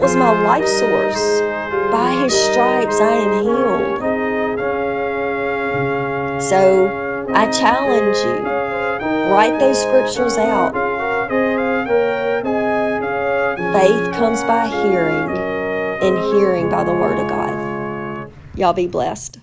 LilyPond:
<<
  \new Staff \with { instrumentName = "trumpet" } { \time 4/4 \tempo 4 = 105 c''4 dis''4 c''4. cis''8 | dis''4 c''4 cis''4 dis''4 | f''1~ | f''8. dis''2 f''4 g''16~ |
g''8. gis''4 fis''4 f''4 dis''16~ | dis''16 f''8 g''4 gis''4 f''4 gis''16~ | gis''8. fis''4 f''4 dis''4~ dis''16~ | dis''8 cis''2.~ cis''8 | }
  \new Staff \with { instrumentName = "horn" } { \time 4/4 gis'4 ais'4 gis'2 | ais'4 gis'4. g'8 gis'4~ | gis'1~ | gis'4.~ gis'16 c''4 cis''8 c''8 ais'16~ |
ais'8. c''4 ais'4 gis'8 ais'8 c''16~ | c''8. cis''4 dis''4 cis''4 gis'16~ | gis'8. ais'4 f'4 ais'4~ ais'16 | gis'4 f'2. | }
  \new Staff \with { instrumentName = "trombone" } { \time 4/4 f'4 dis'2 f'4 | dis'2 cis'4 dis'4 | cis'1~ | cis'8. dis'4 gis'2 dis'16~ |
dis'4.~ dis'16 cis'8 dis'8 f'8 fis'8 gis'16~ | gis'8. ais'4 gis'2 cis'16~ | cis'1 | c'4 gis2. | }
  \new Staff \with { instrumentName = "tuba" } { \time 4/4 f4 g4 gis4 g8 f8 | g4 gis4 ais4 c'4 | cis'2 cis4.~ cis16 cis'16~ | cis'8. c'4 gis4 cis'4 dis'16~ |
dis'8. gis4 ais8 c'8 cis'4 c'16~ | c'8. ais4 c'4 cis'4 f16~ | f8. ais4 gis4 fis4~ fis16 | gis4 cis2. | }
>>